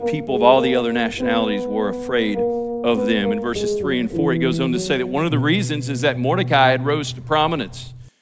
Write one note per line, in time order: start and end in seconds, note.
0.00 0.27 A#3
0.27 0.55 G#3
0.55 1.14 A#3
1.19 2.34 B3
2.34 2.93 A#3
2.95 3.22 B3
3.22 3.52 A#3
3.54 3.80 G#3
3.80 4.09 F#3
4.13 4.71 E3
4.71 5.30 F#3
5.30 7.06 B2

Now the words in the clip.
people of all the other nationalities were afraid of them. In verses 3 and 4, he goes on to say that one of the reasons is that Mordecai had rose to prominence,